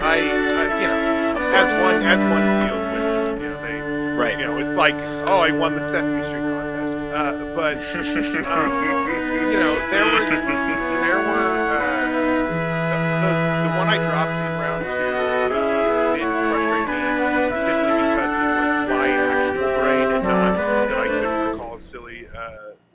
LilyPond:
<<
  \new Staff \with { instrumentName = "clarinet" } { \time 4/4 \tempo 4 = 89 d''4 e''4 fis''4 e''4~ | e''4 fis''2.~ | fis''1~ | fis''2~ fis''8 gis''4.~ |
gis''8 fis''4. e''2~ | e''2 dis''4 e''4 | fis''8 gis''16 a''16 gis''8 fis''8 e''4 fis''4 | g''4 e''4 d''4 c''4 | }
  \new Staff \with { instrumentName = "trumpet" } { \time 4/4 a'2 d''4 b'4 | a'1~ | a'1~ | a'8 cis''4 b'2 cis''8~ |
cis''4. b'2~ b'8~ | b'2~ b'8 a'8 gis'4 | cis''4 b'4. a'4. | g'2 a'8 b'4 a'8 | }
  \new Staff \with { instrumentName = "cello" } { \time 4/4 fis'4 e'4 d'2 | cis'4 d'2.~ | d'1~ | d'8 cis'4 dis'4 e'4.~ |
e'4. dis'4 gis'4.~ | gis'2 fis'4 e'4~ | e'4 d'4 e'4 d'4~ | d'4 c'4. b8 c'16 d'16 e'8 | }
  \new Staff \with { instrumentName = "cello" } { \time 4/4 d'4 cis'4 b8 a8 g4 | a4 d2.~ | d2.~ d8 d'8~ | d'8 ais4 b4 e'8 dis'8 cis'8 |
b8 a4 b4 e4.~ | e2 b4 cis'8 b8 | a4 b4 cis'4 d'4 | b4 c'4 fis8 gis8 a4 | }
>>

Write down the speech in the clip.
I, I, you know, Of course, as one as one feels when you know they, right? you know, it's like, oh, I won the Sesame Street contest. Uh, but um, you know, there was there were uh, the, those the one I dropped in round two uh, did frustrate me simply because it was my actual brain and not that I couldn't recall a silly uh,